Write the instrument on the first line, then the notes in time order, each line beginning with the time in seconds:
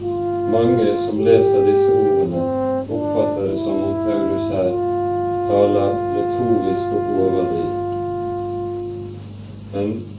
horn
0.00 F4
1.14 G4
2.28 C4
2.87 D4
3.47 E4
4.60 F4